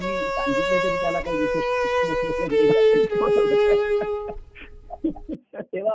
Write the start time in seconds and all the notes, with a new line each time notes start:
0.00 C#5
1.25 B4
2.49 A4
3.09 G#4